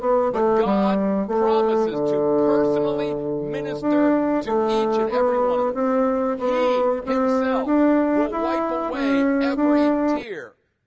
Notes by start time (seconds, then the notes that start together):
0.00 B3
0.32 A3
0.64 G3
1.27 A3
1.90 D3
3.80 D4
4.46 A3
5.09 B3
5.74 C4
6.38 B3
7.05 C4
7.65 D4
8.31 E4
8.92 C#4
9.55 D4